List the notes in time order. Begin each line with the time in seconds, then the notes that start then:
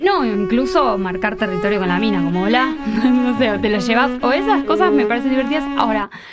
0.02 F#4
1.38 G#4
1.85 C#4
2.33 D#4
2.76 C#4
3.73 B3
4.20 C#4
4.64 G#3
5.11 C#4